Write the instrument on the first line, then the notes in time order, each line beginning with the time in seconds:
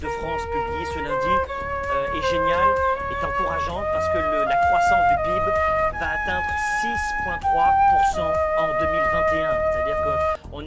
flute
0.03 A#4
1.08 C5
1.47 C#5
2.22 C5
2.95 C#5
3.75 D#5
4.46 F5
5.16 D#5
5.92 G#5
7.42 G5
8.13 D#5